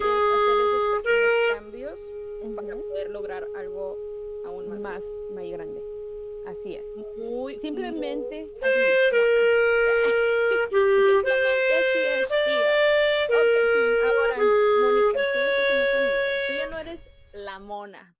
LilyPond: \new Staff \with { instrumentName = "clarinet" } { \time 4/4 \tempo 4 = 115 gis'2 ais'4 gis'4~ | gis'1~ | gis'1~ | gis'1~ |
gis'8 c''4 ais'2~ ais'8~ | ais'8 g'4 c''2 d''8~ | d''4. ais'2 gis'8~ | gis'4 cis''2. | }